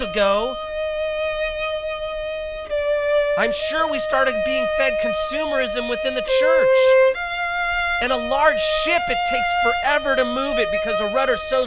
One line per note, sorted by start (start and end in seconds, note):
0.00 2.69 D#5
2.69 3.58 D5
3.58 6.27 D#5
6.27 7.14 C5
7.14 8.04 F5
8.06 8.95 D#5
8.96 9.85 F5
9.85 11.64 D#5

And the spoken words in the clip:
ago, I'm sure we started being fed consumerism within the church. And a large ship, it takes forever to move it because the rudder's so